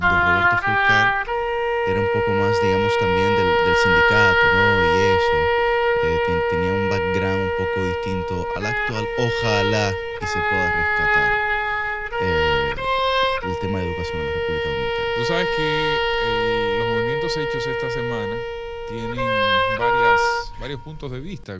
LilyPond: \new Staff \with { instrumentName = "oboe" } { \time 4/4 \tempo 4 = 94 f'4 g'4 ais'2~ | ais'1~ | ais'1~ | ais'4. gis'8 ais'2 |
gis'2. ais'4 | c''4 ais'2.~ | ais'1~ | ais'2 c''4 ais'4 | }